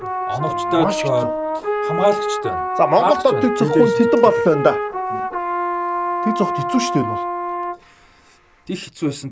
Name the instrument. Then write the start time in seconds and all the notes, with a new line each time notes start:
trombone
0.00 F#4
0.39 F4
0.80 D#4
1.63 G#4
2.43 F#4
3.27 G#4
3.67 A#4
4.50 G#4
4.92 F#4
5.32 F4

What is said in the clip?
Оновчтой хамгаалагчтай байна. За Монголд зөхгүй тэдэн бол байна да. Тэг зөх хэцүү шүү дээ энэ бол. Тэг хэцүү байсан.